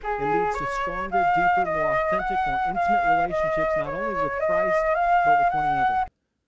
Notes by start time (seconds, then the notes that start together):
0.03 G#4
0.54 C#5
1.10 F5
1.64 D#5
2.18 F#5
2.73 F5
3.29 D#5
3.85 C#5
4.39 D#5
4.94 F5
5.49 F#5